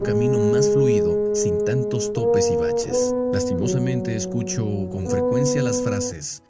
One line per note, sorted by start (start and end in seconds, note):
0.00 2.15 G#3
2.15 2.87 A#3
2.89 3.61 B3
3.62 5.04 F#3
5.04 6.12 B3